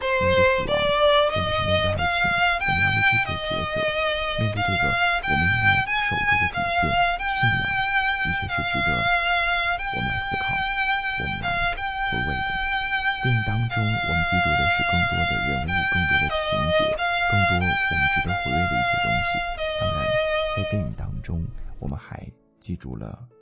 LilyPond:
\new Staff \with { instrumentName = "violin" } { \time 4/4 \tempo 4 = 92 c''4 d''4 dis''4 f''4 | g''4 dis''2 f''4 | g''4 gis''4 f''4 g''4~ | g''4 f''2 g''4~ |
g''4. f''8 g''2~ | g''4 f''2. | g''4 dis''4 f''4 g''4 | f''2 dis''2 | }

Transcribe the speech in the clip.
面对死亡，甚至是面对爱情，怎么样的去做抉择？面对这个我们应该守住的底线——信仰，的确是值得我们来思考、我们来回味的。电影当中，我们记住的是更多的人物、更多的情节、更多我们值得回味的一些东西。当然，在电影当中，我们还记住了